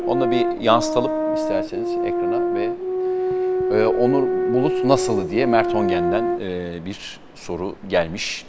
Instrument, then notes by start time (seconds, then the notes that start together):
horn
0.00 F4
0.57 D#4
1.71 F4
2.78 F#4
5.28 F4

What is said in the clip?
Onu da bir yansıtalım isterseniz ekrana ve e, Onur Bulut nasıldı diye Mert Ongen'den e, bir soru gelmiş.